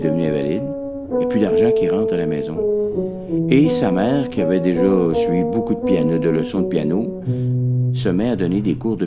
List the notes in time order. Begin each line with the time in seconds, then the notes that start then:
0.00 C#4
1.10 B3
1.46 A3
2.55 G#3
2.95 F#3
3.28 E3
3.63 B3
4.37 C#4
4.75 B3
5.12 A#3
5.81 B3
6.55 F#3
7.25 B2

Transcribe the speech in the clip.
devenu invalide, a plus d'argent qui rentre à la maison. Et sa mère, qui avait déjà suivi beaucoup de piano, de leçons de piano, se met à donner des cours de